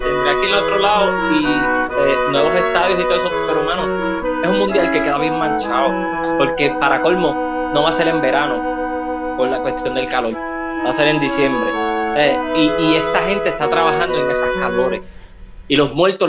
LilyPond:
<<
  \new Staff \with { instrumentName = "flute" } { \time 4/4 \tempo 4 = 128 dis''4 cis''2 b'4 | dis''4 e''4 dis''4 cis''4~ | cis''4 b'4 e''4 fis''4 | gis''2 fis''2~ |
fis''1~ | fis''2 gis''2~ | gis''4 fis''4. e''4.~ | e''4 fis''4 dis''4 cis''4 | }
  \new Staff \with { instrumentName = "oboe" } { \time 4/4 b'2 ais'4 fis'4 | b'4 cis''4 b'2 | ais'4 b'4 gis'4 b'4~ | b'1~ |
b'1~ | b'1 | cis''2 b'2~ | b'4 cis''4 b'2 | }
  \new Staff \with { instrumentName = "clarinet" } { \time 4/4 fis'4 gis'4 fis'8 e'8 dis'4 | fis'2. gis'4 | fis'8 e'8 dis'4 e'4 dis'4 | e'2 dis'2~ |
dis'1~ | dis'2 e'2~ | e'2 dis'4 gis'4~ | gis'4 fis'2. | }
  \new Staff \with { instrumentName = "bassoon" } { \time 4/4 b4 e4 fis4 b,4 | b4 ais4 b4 e4 | fis4 b4 cis'4 b8 a8 | gis8 fis8 e4 b2~ |
b1~ | b2 e'4 dis'4 | cis'8 b8 a4 b4 e4~ | e4 ais4 b4 fis4 | }
>>